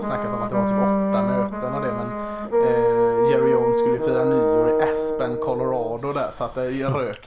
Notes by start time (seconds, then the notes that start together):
0.00 G#3
0.51 G3
1.50 G#3
2.50 A#3
3.97 D#3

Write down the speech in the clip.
snackats om att det var typ åtta möten och det men eh, Jerry Jones skulle ju fira nyår i Aspen, Colorado där så att det rök